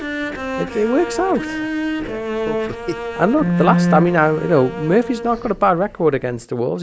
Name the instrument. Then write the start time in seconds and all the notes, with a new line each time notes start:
cello
0.00 D4
0.35 C4
0.67 A#3
1.36 D#4
2.07 A3
2.70 A#3
3.40 F3
4.08 A#3